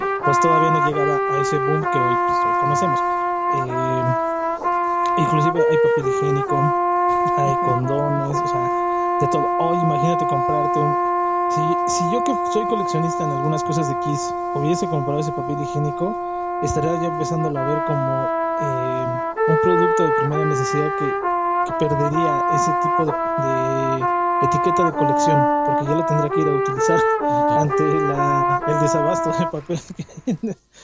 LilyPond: \new Staff \with { instrumentName = "trombone" } { \time 4/4 \tempo 4 = 65 g'16 f'8. g'4 f'2 | e'4 f'4 ais'8 g'8 f'4~ | f'8 e'8 f'2.~ | f'1~ |
f'2. e'4~ | e'4 a'4 g'4 f'8 e'8 | f'4 e'4 f'4 d'4 | e'8 g'8 a'8 d'8 g'8 f'8 e'4 | }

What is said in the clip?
pues todavía no llegaba a ese boom que hoy, pues, hoy conocemos. Eh, inclusive hay papel higiénico, hay condones, o sea, de todo. Hoy imagínate comprarte un... Si, si yo que soy coleccionista en algunas cosas de Kiss hubiese comprado ese papel higiénico, estaría ya empezándolo a ver como eh, un producto de primera necesidad que, que perdería ese tipo de, de etiqueta de colección, porque ya lo tendría que ir a utilizar ante la, el desabasto de papel que hay en,